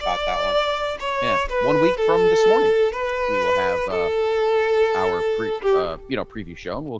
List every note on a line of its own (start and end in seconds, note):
0.00 0.98 D5
0.99 1.48 C#5
1.49 1.96 B4
1.96 2.92 A4
2.92 3.89 B4
3.90 5.61 A4
5.61 5.86 G4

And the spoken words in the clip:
about that one. yeah, one week from this morning, we will have uh, our pre, uh, you know, preview show, and we'll